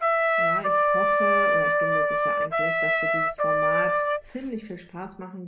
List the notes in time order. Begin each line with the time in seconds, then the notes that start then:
0.00 E5
0.63 D5
2.50 E5
3.38 D5